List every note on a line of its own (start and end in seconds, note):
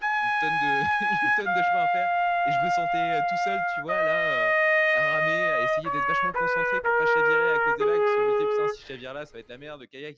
0.00 1.44 G#5
1.44 3.88 F5
3.88 5.83 D#5
5.84 6.33 C#5
6.34 6.83 B4
6.84 7.79 A#4
7.79 8.77 G#4